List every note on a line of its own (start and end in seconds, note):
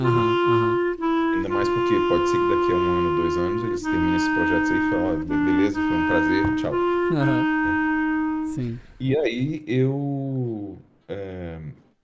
0.00 0.95 F4
0.98 1.45 E4
1.47 3.81 F4
3.81 5.24 D#4
5.25 5.71 D4
5.71 6.66 D#4
6.68 7.16 F4
7.16 8.59 D#4